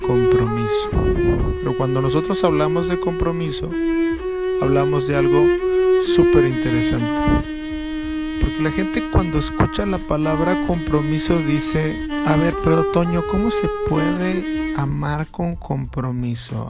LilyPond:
\new Staff \with { instrumentName = "viola" } { \time 4/4 \tempo 4 = 129 fis'4 gis'4 fis'8 f'8 fis'4~ | fis'1 | e'4 fis'2 f'4 | fis'4 f'4 dis'4 d'4 |
dis'1~ | dis'2 d'4 dis'4~ | dis'2 d'4 g'4 | gis'2 d'8 dis'16 f'16 dis'4 | }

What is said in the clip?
compromiso. Pero cuando nosotros hablamos de compromiso, hablamos de algo súper interesante. Porque la gente cuando escucha la palabra compromiso dice, a ver, pero Toño, ¿cómo se puede amar con compromiso.